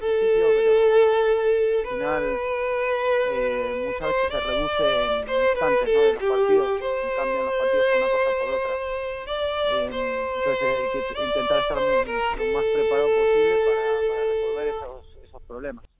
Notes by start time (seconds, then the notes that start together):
0.00 A4
1.84 B4
4.01 C5
4.30 D5
5.27 C5
5.55 B4
5.85 A4
6.20 G4
6.80 C5
9.26 D5
9.91 C5
11.14 D5
11.74 C5
12.05 A#4
12.38 A4